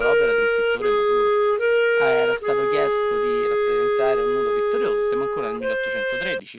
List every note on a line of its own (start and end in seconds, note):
0.00 0.80 A#4
0.80 1.58 G#4
1.58 2.38 A#4
2.41 5.60 G#4
5.60 6.40 C5